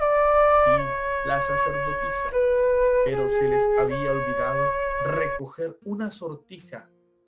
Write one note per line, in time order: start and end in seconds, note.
0.00 0.77 D5
0.77 2.31 C#5
2.32 3.09 B4
3.11 3.88 G#4
3.89 5.40 C#5